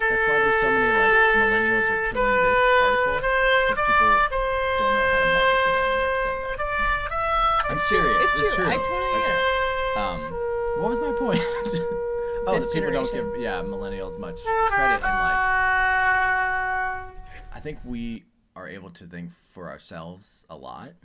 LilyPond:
\new Staff \with { instrumentName = "oboe" } { \time 4/4 \tempo 4 = 112 a'1 | b'2 c''4 d''4 | c''1~ | c''16 d''4 e''4 d''4.~ d''16~ |
d''16 c''2. ais'8.~ | ais'1~ | ais'2. a'8 g'8 | fis'1 | }